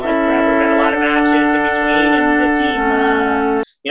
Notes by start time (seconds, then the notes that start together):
0.00 C#4 E4 A4 E5
0.91 D4 F#5
2.74 A3 C#4